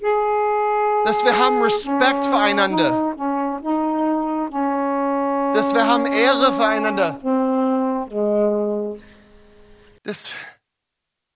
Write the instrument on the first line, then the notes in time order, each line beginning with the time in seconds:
saxophone
0.00 G#4
1.82 C#4
2.69 D#4
3.15 C#4
3.61 D#4
4.49 C#4
7.20 C4
8.07 G#3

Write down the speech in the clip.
Dass wir haben Respekt füreinander. Dass wir haben Ehre füreinander. Das,